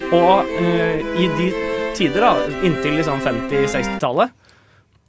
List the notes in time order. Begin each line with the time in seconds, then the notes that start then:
0.00 C4 E4 G4 C5
0.47 A3 A4
0.99 G#3 B4
1.48 A3 A4 C5
1.98 B3 D4 G4 D5
2.50 C4 E5
3.49 G#3 G#4 F5
3.73 G3 A#4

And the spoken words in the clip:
Og eh, i de tider, da, inntil liksom 50-60-tallet,